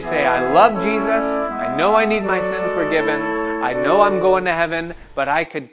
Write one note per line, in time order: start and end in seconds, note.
0.00 0.71 E3
0.00 0.73 B3
0.00 0.73 G#4
0.00 0.74 E5
0.71 1.45 A3
0.71 1.46 C#4
0.71 2.18 E4
0.71 1.11 C#5
1.11 1.48 D5
1.46 2.23 G#3
1.46 2.20 B3
1.46 2.23 E5
2.18 2.60 F#3
2.18 2.95 F#4
2.18 4.40 A4
2.18 2.97 D5
2.60 2.95 G#3
2.95 3.69 A3
2.95 3.70 E4
2.95 3.69 C#5
3.69 4.46 D3
3.69 4.44 F#4
3.69 4.43 D5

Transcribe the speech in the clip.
say, I love Jesus. I know I need my sins forgiven. I know I'm going to heaven, but I could